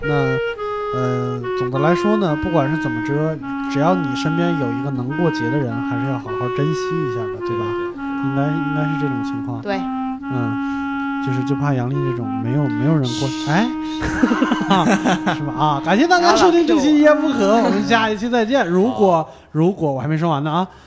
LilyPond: \new Staff \with { instrumentName = "clarinet" } { \time 4/4 \tempo 4 = 106 ais'4 gis'4. fis'8 f'4 | dis'2 cis'2~ | cis'4 dis'4 cis'4 fis'4~ | fis'4 f'4 cis'2~ |
cis'4 c'4 cis'2~ | cis'4 f'8 c'8 d'4 dis'4~ | dis'1~ | dis'2 cis'2 | }